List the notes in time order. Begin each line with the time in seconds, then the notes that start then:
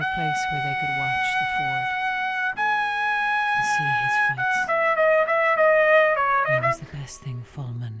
0.00 F#5
2.56 G#5
4.36 F#5
4.67 E5
4.96 D#5
5.26 E5
5.56 D#5
6.16 C#5
6.44 D#5
6.61 E5